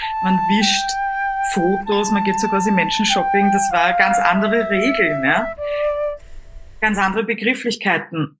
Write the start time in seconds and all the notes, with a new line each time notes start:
0.00 A5
0.59 G5
1.85 A5
3.08 G5
3.71 F5
4.32 E5
5.57 D5